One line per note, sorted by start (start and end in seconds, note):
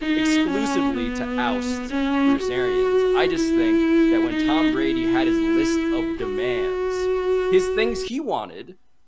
0.01 0.47 D#4
0.47 0.94 C#4
0.94 1.89 B3
1.89 2.37 C#4
2.39 3.34 F#4
3.36 4.30 E4
4.30 4.74 D#4
4.74 6.17 E4
6.19 8.08 F#4